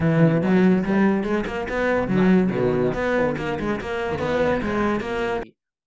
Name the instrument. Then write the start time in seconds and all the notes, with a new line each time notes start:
cello
0.00 E3
0.41 F#3
0.84 G3
1.23 G#3
1.46 A#3
1.68 B3
2.08 F#3
2.50 B2
2.93 B3
3.37 A#3
3.59 G#3
3.80 A#3
4.18 B3
4.62 G#3
5.00 A#3